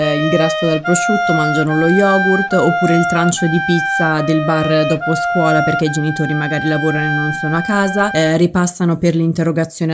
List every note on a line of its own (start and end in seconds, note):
0.00 0.82 D#5
0.83 1.66 F5
1.67 2.49 G5
2.49 3.32 F5
3.35 4.15 G5
4.15 4.98 D#5
4.98 5.82 F5
5.84 8.33 G5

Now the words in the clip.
il grasso dal prosciutto, mangiano lo yogurt oppure il trancio di pizza del bar dopo scuola perché i genitori magari lavorano e non sono a casa, eh, ripassano per l'interrogazione